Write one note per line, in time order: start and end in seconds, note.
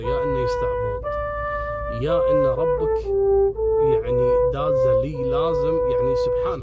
0.02 1.03 B4
1.03 2.05 D5
2.06 2.55 C5
2.55 2.78 B4
2.78 3.03 A4
3.03 3.54 G4
3.55 4.04 A4
4.04 4.55 B4
4.56 5.07 C5
5.12 6.60 B4